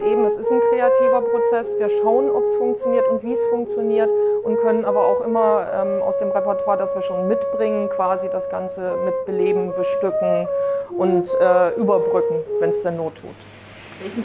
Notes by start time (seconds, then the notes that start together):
0.00 G#4
0.42 A#4
0.79 C5
1.19 A#4
1.62 G#4
2.79 C5
3.23 A#4
3.64 G#4
4.42 A#4
4.82 B4
5.23 A#4
5.66 C#5
8.87 C5
9.26 G#4
9.66 C#5
10.06 D#5
10.44 C#5
10.90 F4
11.27 C5
11.68 A#4
12.46 G#4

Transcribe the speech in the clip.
eben es ist ein kreativer Prozess, wir schauen, ob es funktioniert und wie es funktioniert und können aber auch immer ähm, aus dem Repertoire, das wir schon mitbringen, quasi das Ganze mit beleben, bestücken und äh, überbrücken, wenn es denn Not tut. Welchen